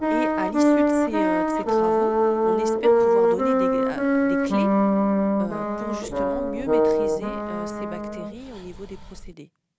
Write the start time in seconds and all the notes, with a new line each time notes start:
0.00 D#4
0.53 D4
1.12 D#4
1.65 A3
2.82 A#3
3.37 C4
3.95 C#4
4.49 G3
5.48 G#3
6.10 C#3
6.65 D#3
7.20 G#3